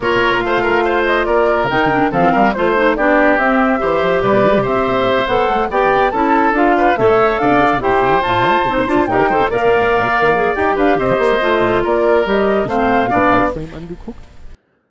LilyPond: <<
  \new Staff \with { instrumentName = "flute" } { \time 4/4 \tempo 4 = 142 cis''4 f''4. dis''8 d''4 | g''4 f''4 c''4 d''4 | e''2 d''4 e''4~ | e''8 fis''4 g''4 a''4 f''8~ |
f''8 e''4 f''4 g''4 a''8~ | a''8. c'''16 a''8 g''4 f''4.~ | f''4 g''8 f''8 dis''2 | d''4 dis''4 f''2 | }
  \new Staff \with { instrumentName = "oboe" } { \time 4/4 ais'4 c''8 ais'8 c''4 ais'4~ | ais'4 a'8 ais'8 c''4 g'4~ | g'4 c''4 b'4 c''4~ | c''4. d''4 a'4. |
b'8 cis''4 d''4 c''4.~ | c''4. ais'8 c''8 d''4.~ | d''4. b'8 c''2 | ais'2 c''4 d''4 | }
  \new Staff \with { instrumentName = "clarinet" } { \time 4/4 f'1 | dis'8 d'8 c'4 f'8 dis'8 d'4 | c'4 g'2.~ | g'8 a'4 g'4 e'4 f'8~ |
f'8 a'2 g'4 f'8~ | f'8 dis'8 f'8 g'8 a'8 ais'4.~ | ais'8 gis'8 g'2 f'4~ | f'4 g'4 c'4 d'4 | }
  \new Staff \with { instrumentName = "bassoon" } { \time 4/4 ais4 a2 ais4 | dis4 f8 g8 a4 b4 | c'4 e8 f8 g4 c'4~ | c'8 b8 a8 b4 cis'4 d'8~ |
d'8 a4 d'4 e'4 f'8~ | f'8 c'8 d'8 dis'4 ais4.~ | ais4 dis'8 d'8 c'8 ais8 a4 | ais4 g4 a4 b4 | }
>>